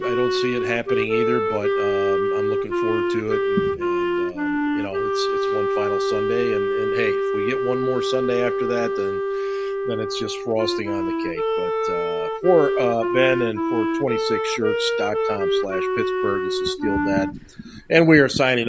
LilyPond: \new Staff \with { instrumentName = "clarinet" } { \time 4/4 \tempo 4 = 111 fis'4. g'8 a'4 g'4~ | g'4 f'4 g'4 f'4 | d'4 g'2.~ | g'1~ |
g'2.~ g'8 f'8 | e'4 a'2 g'4 | f'4 e'4 a'4 ais'4 | a'8 g'8 fis'2 d'4 | }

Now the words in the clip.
I don't see it happening either, but um, I'm looking forward to it. And and um, you know, it's it's one final Sunday, and and hey, if we get one more Sunday after that, then then it's just frosting on the cake. But uh, for uh, Ben and for 26shirts.com slash Pittsburgh, this is Steel Dad. And we are signing